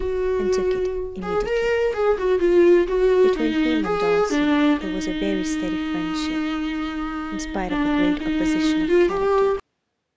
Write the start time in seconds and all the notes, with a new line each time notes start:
0.00 F#4
1.22 G#4
1.46 A#4
1.93 G#4
2.17 F#4
2.39 F4
2.87 F#4
3.35 D#4
3.84 G#4
4.30 D4
4.80 D#4
7.69 D4
8.20 D#4
8.88 F4
9.08 G4